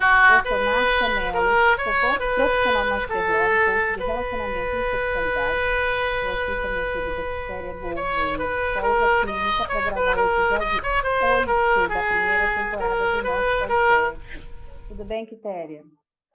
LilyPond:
\new Staff \with { instrumentName = "oboe" } { \time 4/4 \tempo 4 = 136 fis'4 b'2 ais'4 | cis''4 b'2 a'4~ | a'4 b'2.~ | b'1~ |
b'2 cis''4 b'4 | ais'4 dis''4 cis''8 b'8 ais'4 | dis''8 cis''8 c''4 ais'4 gis'4~ | gis'4 ais'4 b'4 ais'4 | }